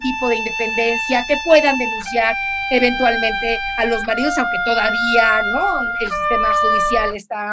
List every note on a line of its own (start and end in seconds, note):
0.00 2.03 A5
2.05 4.08 G5
4.09 6.10 F5
6.10 7.11 D5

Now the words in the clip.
tipo de independencia, que puedan denunciar eventualmente a los maridos, aunque todavía no el sistema judicial está